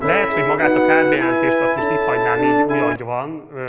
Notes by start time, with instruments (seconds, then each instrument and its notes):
0.00 tuba C#4, trombone E4, horn A4, trumpet E5
0.29 horn G#4
0.58 trombone B3, tuba D#4, horn F#4, trumpet F#5
1.17 tuba E4, trombone E4, horn B4, trumpet G#5
1.76 tuba C#4, horn A4, trumpet A5
2.36 tuba D4, trombone D4
2.68 trombone E4, trumpet G#5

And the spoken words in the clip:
Lehet, hogy magát a kárbejelentést azt most itt hagynám így úgy, ahogy van,